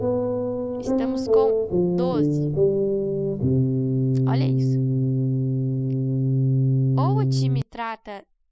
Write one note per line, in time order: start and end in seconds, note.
0.00 0.85 B3
0.86 1.26 C4
1.26 1.69 A3
1.71 2.11 F3
2.11 2.53 D3
2.55 3.40 G3
3.41 7.62 C3